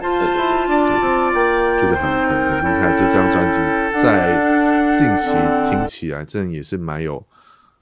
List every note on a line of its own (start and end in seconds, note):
0.00 1.96 F4
0.00 0.35 F4
0.00 0.67 C5
0.00 1.31 A5
0.36 0.67 E4
0.67 1.00 D4
0.67 1.93 D5
1.00 1.33 C4
1.33 1.98 A#3
1.33 3.91 G5
1.93 2.60 D#4
1.93 2.26 C5
2.00 2.61 C4
2.29 2.62 A#4
2.60 3.91 C#4
2.60 3.91 E4
2.60 5.89 A4
3.91 5.23 D4
3.91 5.21 D4
3.91 5.87 F#5
5.21 5.89 D3
5.21 5.87 C4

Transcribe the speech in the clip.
对对对对，觉得很很很厉害。就这张专辑在近期听起来，真的也是蛮有